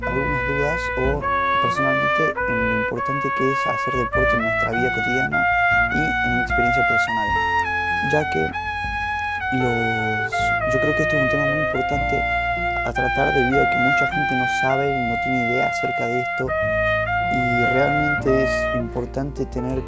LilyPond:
\new Staff \with { instrumentName = "trumpet" } { \time 4/4 \tempo 4 = 102 b'2 cis''4 d''4 | b'4 cis''2 d''8 e''8 | fis''4 f''4 fis''4 f''4 | ais''4 gis''4 fis''8 gis''4. |
fis''4. f''8 dis''2 | f''2 g''4 f''4 | g''4 f''2. | dis''4 f''2 dis''4 | }